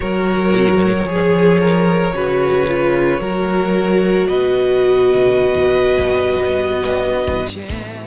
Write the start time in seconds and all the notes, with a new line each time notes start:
0.00 F#3 F#4 A#4 C#5
1.04 F3 G#4
1.60 A#4
2.13 C#3 F#4 B4
2.67 F4
3.20 F#3 F#4 A#4
4.27 B2 B4 D#5
6.40 B3